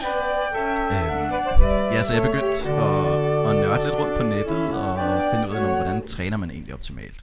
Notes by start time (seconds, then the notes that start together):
0.00 B3 B4 D5 G5
0.50 C#4 A4 E5
1.06 D4 F#5
1.29 B4 D5
1.44 C5
1.56 G3 B4 E5
2.07 A3 A4 C#5
2.37 G4
2.61 D3 F#4 A4 D5
3.94 D4
4.43 C#4 E4 E5
4.71 F#5
4.95 B3 D4 D5 G5
5.49 A3 F#4 C#5 F#5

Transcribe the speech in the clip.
Øhm, ja, så jeg begyndte at, at nørde lidt rundt på nettet og finde ud af, om, hvordan træner man egentlig optimalt.